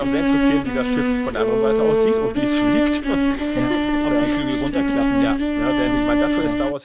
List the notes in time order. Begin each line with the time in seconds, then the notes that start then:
0.02 C#4
0.65 B3
1.35 A3
2.35 D4
3.03 C#4
3.38 D4
4.72 C#4
5.39 D4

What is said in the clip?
auch sehr interessieren, wie das Schiff von der anderen Seite aussieht und wie es fliegt. Ja, ob die Flügel runterklappen. Ne? Ja, ja, denn ich meine, dafür ja. ist Star Wars